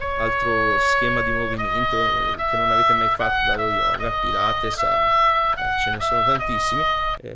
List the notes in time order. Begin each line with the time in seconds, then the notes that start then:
0.00 C#5
1.57 D#5
2.37 E5
3.19 F#5
3.57 E5
3.99 D#5
4.77 E5
5.56 F#5
5.99 E5
6.39 D#5